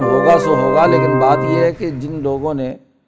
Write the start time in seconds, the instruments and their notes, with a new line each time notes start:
0.00 tuba G3, trombone F4, horn B4, trumpet D5
0.42 trombone D#4, trumpet C5
0.85 tuba C3, horn G4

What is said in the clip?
ہوگا سو ہوگا، لیکن بات یہ ہے کہ جن لوگوں نے